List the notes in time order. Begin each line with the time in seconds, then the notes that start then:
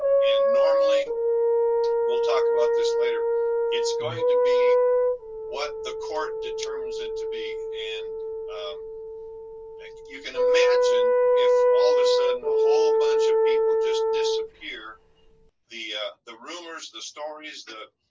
0.00 C#5
1.06 A#4
4.16 B4
5.19 A4
10.34 B4
12.43 A4